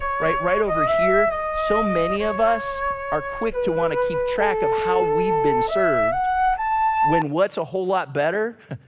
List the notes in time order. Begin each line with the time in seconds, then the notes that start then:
0.00 C#5
0.66 D#5
0.87 E5
1.30 D#5
2.19 C#5
3.52 B4
4.38 A4
5.68 E5
6.12 F#5
6.57 A5